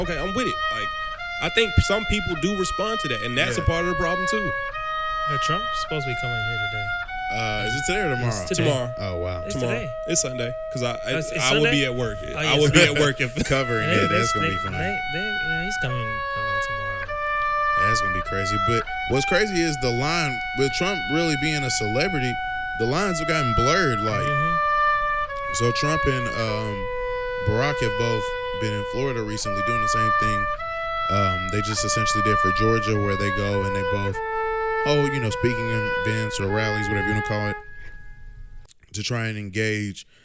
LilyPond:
\new Staff \with { instrumentName = "oboe" } { \time 4/4 \tempo 4 = 51 dis''4 f''4 dis''4 cis''4 | dis''4 f''4 fis''4 dis''4~ | dis''2.~ dis''8 e''8~ | e''8 fis''4 cis''4 d''4 e''8 |
fis''16 g''16 fis''2. e''8~ | e''8 d''4 cis''4 b'4.~ | b'4 d''4 e''4 d''4 | cis''8 b'8 a'4 b'4 gis'4 | }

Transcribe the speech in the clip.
Okay, I'm with it. Like, I think some people do respond to that, and that's Yeah. a part of the problem too. Uh, Trump's supposed to be coming here today. Uh, is it today or tomorrow? It's today. Tomorrow, Oh wow, It's tomorrow, today. it's Sunday because I I, it's- it's I would be at work. Oh, I yeah, would be at work if covering it. That's gonna be fun. They, they, yeah, he's coming uh, tomorrow. That's gonna be crazy. But what's crazy is the line with Trump really being a celebrity. The lines have gotten blurred. Like, Mm-hmm. so Trump and um, Barack have both been in Florida recently doing the same thing. Um, they just essentially did for Georgia, where they go and they both hold, you know, speaking events or rallies, whatever you want to call it, to try and engage